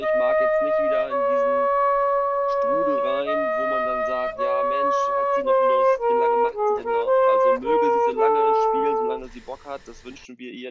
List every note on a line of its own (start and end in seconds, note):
0.00 1.08 D#5
1.08 3.25 C#5
3.25 4.34 D#5
4.35 5.43 C#5
5.43 5.97 C5
5.97 6.52 A#4
6.52 6.79 G#4
6.83 7.04 A#4
7.04 7.58 C5
7.63 8.13 A#4
8.13 9.23 A4